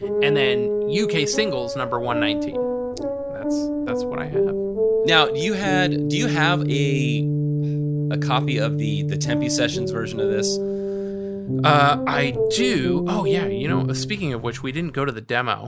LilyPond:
\new Staff \with { instrumentName = "tuba" } { \time 4/4 \tempo 4 = 136 gis2. cis'4~ | cis'8. d'4 b4 cis'4 d'16~ | d'8. b4 g4 a4~ a16~ | a8. d2.~ d16~ |
d1~ | d4 d'4 fis4 g4~ | g2 c4 c'8 b8 | a8 g8 f4 g4 c4 | }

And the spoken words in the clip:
and then UK singles number 119. That's that's what I have. Now, you had do you have a a copy of the the Tempe Sessions version of this? Uh, I do. Oh yeah, you know. Speaking of which, we didn't go to the demo.